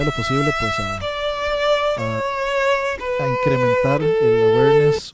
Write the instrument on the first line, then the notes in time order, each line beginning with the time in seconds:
violin
0.00 E5
1.00 D5
1.97 C#5
3.00 B4
4.00 A4